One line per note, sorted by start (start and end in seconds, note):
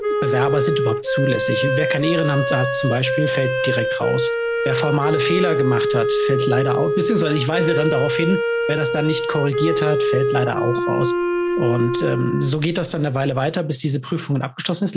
0.00 1.00 G#4
1.03 2.00 C5
2.00 3.00 C#5
3.03 4.00 C5
4.00 5.00 A#4
5.00 7.50 G#4
7.50 9.50 A#4
9.50 10.50 G#4
10.52 12.52 F4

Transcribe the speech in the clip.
Bewerber sind überhaupt zulässig. Wer kein Ehrenamt hat zum Beispiel, fällt direkt raus. Wer formale Fehler gemacht hat, fällt leider aus. Beziehungsweise ich weise dann darauf hin, wer das dann nicht korrigiert hat, fällt leider auch raus. Und ähm, so geht das dann eine Weile weiter, bis diese Prüfungen abgeschlossen ist.